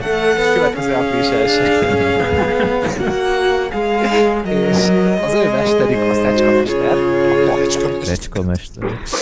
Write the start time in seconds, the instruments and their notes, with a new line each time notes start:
0.00 cello A3, viola A4, violin C#5 F#5
0.37 cello B3
0.73 cello C#4, viola G#4, violin F5
1.46 cello D4
1.87 cello C#4
2.20 cello B3
2.94 cello A#3, viola F#4, violin F#5
3.70 cello G#3, viola G#4, violin F5
4.44 cello F#3, viola A#4, violin D#5
5.17 cello G#3, viola G#4
5.92 cello G#2, violin C5
6.33 viola F#4
6.65 cello C#3, viola F4, violin G#4 C#5